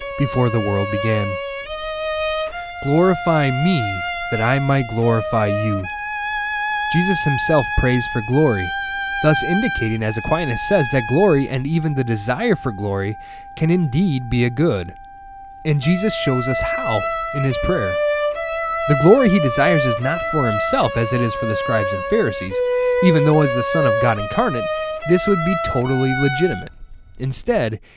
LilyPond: \new Staff \with { instrumentName = "violin" } { \time 4/4 \tempo 4 = 72 cis''2 dis''4 f''4~ | f''2 dis''4 gis''4~ | gis''2 g''2 | gis''2 g''2~ |
g''2. e''4~ | e''4 d''4 e''4 d''4 | e''4 cis''2 b'4 | cis''4 dis''4 e''4 fis''4 | }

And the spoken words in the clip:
before the world began. Glorify me, that I might glorify you. Jesus himself prays for glory, thus indicating, as Aquinas says, that glory and even the desire for glory can indeed be a good. And Jesus shows us how in his prayer. The glory he desires is not for himself as it is for the scribes and Pharisees, even though, as the Son of God incarnate, this would be totally legitimate. Instead,